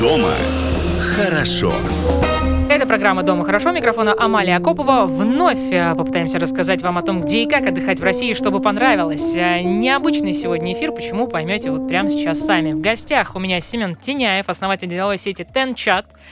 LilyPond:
\new Staff \with { instrumentName = "tuba" } { \time 4/4 \tempo 4 = 150 ais4 c'4 f2~ | f4 b4 c'2 | d'4 c'8 ais8 a8 g8 f4 | c'1~ |
c'4 f'8 e'8 d'4 c'4 | b4 c'4 d'4 e'4 | f'4 d'4 ais2~ | ais4 c'4 d'4 dis'4 | }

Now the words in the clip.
Дома хорошо. Это программа «Дома хорошо». Микрофона Амалия Акопова. Вновь э, попытаемся рассказать вам о том, где и как отдыхать в России, чтобы понравилось. Э, Необычный сегодня эфир, почему, поймете вот прямо сейчас сами. В гостях у меня Семен Теняев, основатель деловой сети TenChat,